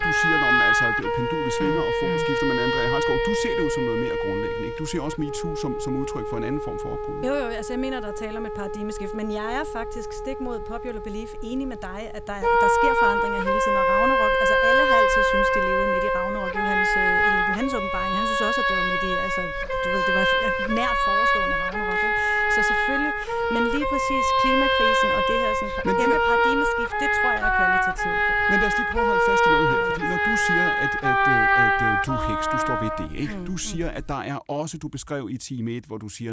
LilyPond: \new Staff \with { instrumentName = "oboe" } { \time 4/4 \tempo 4 = 58 gis'4 ais'2.~ | ais'4 gis'2.~ | gis'1 | ais'4 c''2. |
gis'4 cis''2 c''4 | cis''4 gis'4. ais'8 c''4~ | c''4 ais'4 gis'8 fis'8 gis'4 | ais'4 gis'4 g'4 dis'4 | }